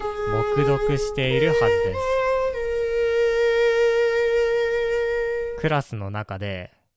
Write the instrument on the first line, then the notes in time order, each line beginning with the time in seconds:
viola
0.00 G#4
1.30 A#4
1.93 C5
2.53 A#4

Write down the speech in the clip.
黙読しているはずです。クラスの中で